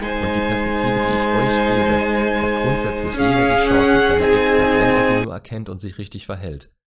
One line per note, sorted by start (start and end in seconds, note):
0.00 3.13 G#3
0.00 3.16 D#4
0.00 3.15 C5
0.00 3.17 G#5
3.13 4.18 C#4
3.13 4.19 C#4
3.13 5.24 G#4
3.13 3.67 F5
3.67 4.19 F#5
4.18 5.23 C4
4.18 5.24 D#4
4.18 5.24 G#5